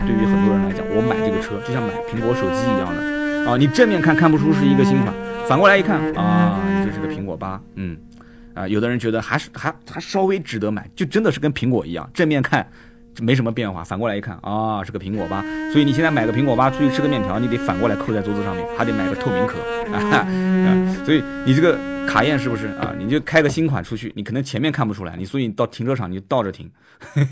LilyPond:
\new Staff \with { instrumentName = "cello" } { \time 4/4 \tempo 4 = 83 g4 a4 ais4 c'4 | d'4 dis'4 g4 ais4 | dis8 f8 g8 dis8 ais2~ | ais1~ |
ais1~ | ais4 dis'2 c'4 | cis'4 ais4 cis'8 b8 ais8 gis8 | fis4 cis'2. | }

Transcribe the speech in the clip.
对于很多人来讲，我买这个车就像买苹果手机一样的啊，你正面看看不出是一个新款，反过来一看啊，你这是个苹果八，嗯，啊，有的人觉得还是还还稍微值得买，就真的是跟苹果一样，正面看没什么变化，反过来一看啊，是个苹果八。所以你现在买个苹果八出去吃个面条，你得反过来扣在桌子上面，还得买个透明壳。啊，所以你这个卡宴是不是啊？你就开个新款出去，你可能前面看不出来，你所以你到停车场你就倒着停，